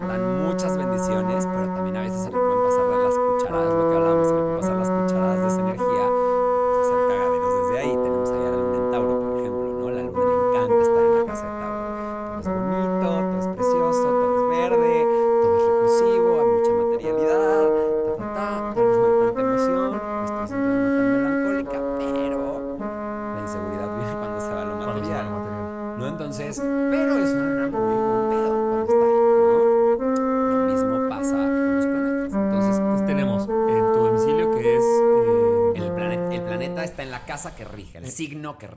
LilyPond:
\new Staff \with { instrumentName = "bassoon" } { \time 4/4 \tempo 4 = 52 fis2 b4 e4 | fis4 b4.~ b16 b,4~ b,16~ | b,8. b8 ais8 gis4 fis4 b16~ | b8. ais2 dis4 gis16~ |
gis16 ais8 c'8 gis8 cis'4 cis4 gis16~ | gis2. cis'4 | a4 ais4 c'4 cis'4 | g4 a4 ais4 f4 | }